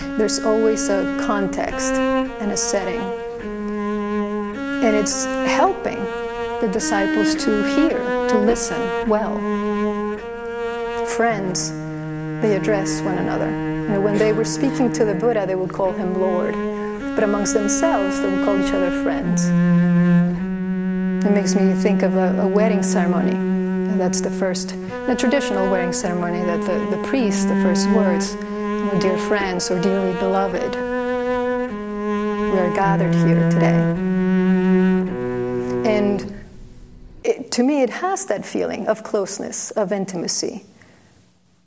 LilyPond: \new Staff \with { instrumentName = "cello" } { \time 4/4 \tempo 4 = 53 cis'4. c'8 ais4 gis4 | cis'8 c'8 ais4 dis'8 cis'8 b8 ais8 | gis4 ais4 dis2~ | dis2 gis4 cis'4~ |
cis'4 f4 fis2~ | fis2 b4 gis4 | g4 gis4 ais4 b4 | gis4 e4 fis4 b,4 | }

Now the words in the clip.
there's always a context and a setting. And it's helping the disciples to hear, to listen well. Friends, they address one another. You know, when they were speaking to the Buddha, they would call him Lord. But amongst themselves, they would call each other friends. It makes me think of a, a wedding ceremony. That's the first, the traditional wedding ceremony, that the, the priest, the first words, you know, dear friends or dearly beloved, we are gathered here today. And it, to me, it has that feeling of closeness, of intimacy,